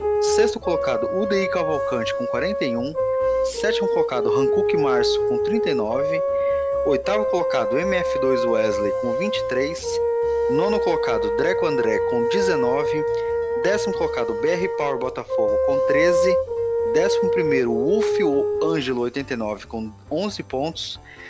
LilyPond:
\new Staff \with { instrumentName = "horn" } { \time 4/4 \tempo 4 = 102 gis'4 cis''2.~ | cis''4 c''4 ais'4 gis'4~ | gis'2 cis''2 | c''1~ |
c''8. ais'2.~ ais'16~ | ais'1~ | ais'2 c''2 | ais'2 gis'2 | }